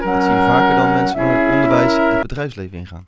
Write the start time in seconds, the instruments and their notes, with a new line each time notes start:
0.00 bassoon F#3, clarinet C#4, oboe A#4, flute F#5
1.13 bassoon C#4, clarinet E4, oboe G#4, flute E5
1.69 oboe A#4